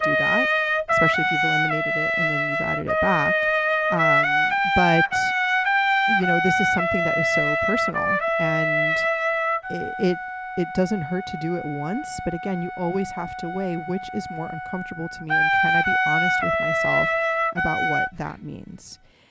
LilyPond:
\new Staff \with { instrumentName = "trumpet" } { \time 4/4 \tempo 4 = 106 dis''4. e''8 fis''4 e''4~ | e''4 dis''2 e''8 fis''8 | g''4 fis''4 g''4 fis''4 | e''2 d''8 e''4.~ |
e''4 fis''2.~ | fis''1~ | fis''2. g''4 | fis''4 e''2 fis''4 | }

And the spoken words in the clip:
do that, especially if you've eliminated it and then you've added it back. Um, but you know, this is something that is so personal and it, it it doesn't hurt to do it once, but again, you always have to weigh which is more uncomfortable to me and can I be honest with myself about what that means.